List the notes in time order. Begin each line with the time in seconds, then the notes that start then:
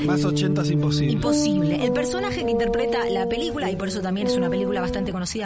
0.00 D3
1.22 D4
1.79 B3
2.40 A#3
3.60 F#3
4.20 B3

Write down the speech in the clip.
Más 80 es imposible. Imposible. El personaje que interpreta la película, y por eso también es una película bastante conocida